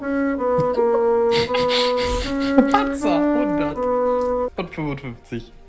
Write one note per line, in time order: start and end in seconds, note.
0.00 0.37 C#4
0.37 0.74 B3
0.74 1.46 A#3
1.46 2.21 B3
2.23 2.98 C#4
2.99 3.74 D4
3.74 4.48 B3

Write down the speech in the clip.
Patzer, 100 von 55.